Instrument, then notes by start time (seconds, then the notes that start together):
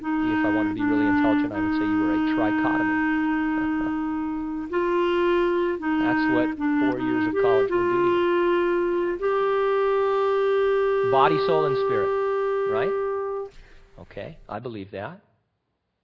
clarinet
0.00 D#4
0.75 D4
1.50 D#4
4.69 F4
5.78 D#4
6.57 D4
6.95 D#4
7.32 G4
7.68 F4
9.19 G4